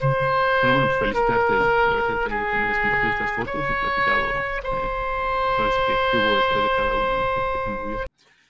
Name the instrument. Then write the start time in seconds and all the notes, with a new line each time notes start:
oboe
0.00 C5
1.13 A#4
2.29 G#4
3.46 C#5
4.63 C5